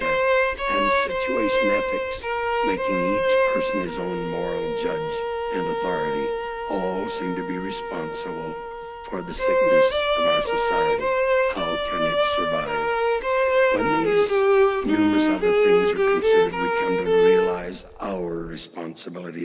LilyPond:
\new Staff \with { instrumentName = "violin" } { \time 4/4 \tempo 4 = 109 c''4 cis''4 c''2 | ais'4 c''2 ais'4~ | ais'1~ | ais'1~ |
ais'4 c''4 d''4 ais'4 | c''4 d''2 ais'4 | c''4 ais'8 gis'8 g'4 dis'4 | gis'4 g'8 a'8 ais'4 a'4 | }